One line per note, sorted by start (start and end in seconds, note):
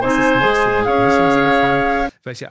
0.00 0.42 C4
0.00 0.40 D#4
0.00 0.83 C5
0.00 0.84 G#5
0.40 0.84 G#3
0.40 2.06 G#4
0.84 2.09 C#4
0.84 2.09 C#5
0.84 2.09 F5